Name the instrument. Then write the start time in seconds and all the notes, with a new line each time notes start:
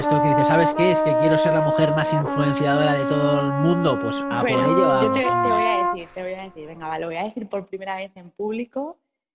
trombone
0.00 D4
0.74 D#4
2.26 C#4
4.49 C4
5.23 F4